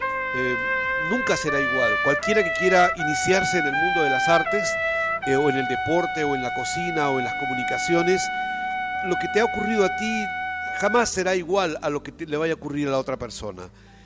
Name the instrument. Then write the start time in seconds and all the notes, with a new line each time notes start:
trumpet
0.00 C5
1.46 D5
2.22 E5
2.98 F#5
3.72 G5
4.45 E5
5.21 F#5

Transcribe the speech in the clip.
Eh, nunca será igual. Cualquiera que quiera iniciarse en el mundo de las artes, o en el deporte, o en la cocina, o en las comunicaciones, lo que te ha ocurrido a ti jamás será igual a lo que le vaya a ocurrir a la otra persona.